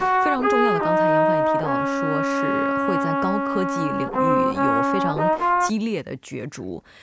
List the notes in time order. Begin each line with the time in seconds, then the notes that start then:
0.00 F#4
0.42 G#4
0.80 D#4
1.64 C#4
4.13 C4
4.54 C#4
5.18 D#4
5.39 F4